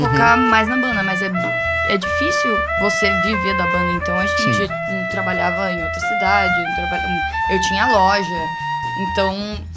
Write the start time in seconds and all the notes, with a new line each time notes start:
0.03 A4
0.65 D5
1.33 E5
2.01 D5
2.67 E5
3.32 C5
4.00 D5
4.69 E5
6.01 F5
6.65 G5
7.32 A5
7.98 A#5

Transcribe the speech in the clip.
focar mais na banda, mas é, é difícil você viver da banda. Então a gente um, trabalhava em outra cidade, um traba- um- eu tinha loja. Então